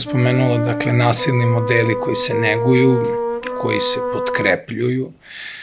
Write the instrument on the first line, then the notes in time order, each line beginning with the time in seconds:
bassoon
0.05 D4
1.16 B3
2.28 A#3
3.41 B3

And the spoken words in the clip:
spomenula, dakle, nasilni modeli koji se neguju, koji se potkrepljuju,